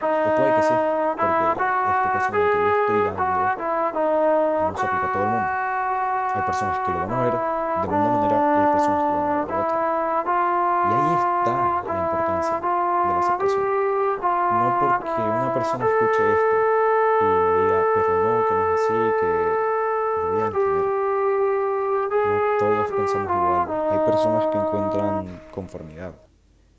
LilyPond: \new Staff \with { instrumentName = "trombone" } { \time 4/4 \tempo 4 = 76 dis'4. e'8 fis'4 gis'4 | fis'8 e'8 dis'4 fis'2~ | fis'4 e'4 d'2 | e'4 f'2 e'4 |
f'4 g'4 f'4 e'4 | a'1~ | a'2 g'2 | gis'4 g'8 f'8 dis'2 | }